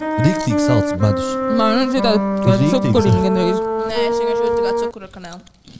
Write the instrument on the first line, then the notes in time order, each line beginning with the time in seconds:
bassoon
0.00 D#4
0.48 D4
0.98 C4
1.96 G3
2.93 A3
3.93 A#3